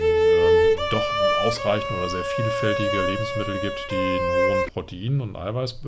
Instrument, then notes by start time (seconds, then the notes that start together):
violin
0.00 A4
0.77 D5
1.57 C#5
3.89 C5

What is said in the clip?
ähm, doch ausreichend oder sehr vielfältige Lebensmittel gibt, die einen hohen Protein- und Eiweiß äh,